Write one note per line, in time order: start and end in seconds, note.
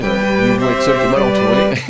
0.00 0.59 G3
0.00 1.73 G4
0.00 0.57 B4
0.00 0.58 G5
0.57 1.15 C4
0.57 1.16 C5
0.57 1.15 E5
1.15 1.73 G3
1.15 1.73 B4
1.15 1.73 D5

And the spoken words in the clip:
Euh, mieux vaut être seul que mal entouré.